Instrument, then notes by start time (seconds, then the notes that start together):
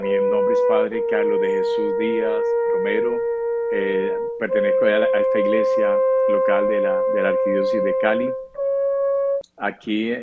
horn
0.00 B4
0.91 A#4
4.47 C5
8.54 C#5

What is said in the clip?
mi nombre es Padre Carlos de Jesús Díaz Romero. Eh, pertenezco a, esta iglesia local de la, de la Arquidiócesis de Cali. Aquí